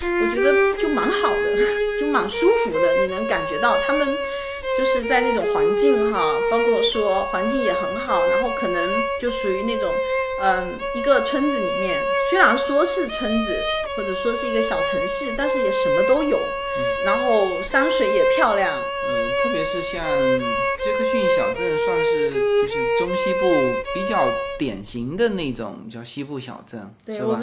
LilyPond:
\new Staff \with { instrumentName = "violin" } { \time 4/4 \tempo 4 = 78 f'8 g'8 gis'2 ais'8 c''8 | cis''2 c''8 ais'8 gis'4 | ais'4 cis''4. c''8 cis''4 | c''2 cis''2~ |
cis''4 dis''4 cis''2 | c''4 cis''2 c''4 | cis''2 c''8 cis''8 c''4 | ais'4 gis'8 ais'8 c''4 cis''4 | }